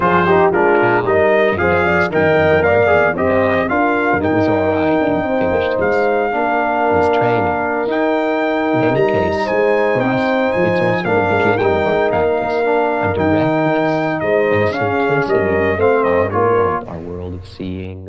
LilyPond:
<<
  \new Staff \with { instrumentName = "trumpet" } { \time 4/4 \tempo 4 = 114 c''4 ais'4 dis''4 f''4 | g''4 f''4 dis''4 f''4 | g''2. f''4~ | f''2. g''4~ |
g''4 ais''4 gis''4 g''4 | gis''4 f''4 g''4 f''4~ | f''4 g''2 dis''4 | f''4 dis''4 f''8 dis''8 cis''4 | }
  \new Staff \with { instrumentName = "horn" } { \time 4/4 gis'8 g'8 f'4 ais'4 c''8 d''8 | dis''4 d''4 c''4 ais'4~ | ais'2 c''2 | ais'1~ |
ais'2 c''2~ | c''4 ais'2.~ | ais'2. c''4 | gis'4 ais'4 c''4 ais'4 | }
  \new Staff \with { instrumentName = "trombone" } { \time 4/4 f'8 dis'8 d'4 dis'4 gis'4 | ais'4. gis'8 g'4 f'4 | dis'1 | d'2. dis'4~ |
dis'1~ | dis'4 d'4 dis'2 | d'4 dis'2. | cis'2 c'4 f'4 | }
  \new Staff \with { instrumentName = "tuba" } { \time 4/4 f4 gis4 g4 f4 | dis4 ais4 c'4 d'4 | dis'4. d'8 c'8 ais8 gis4 | ais2. dis'4~ |
dis'4 g4 gis4 c'4 | f4 ais8 gis8 g8 gis8 ais4~ | ais4 dis2 gis4 | cis'4 g4 a4 ais4 | }
>>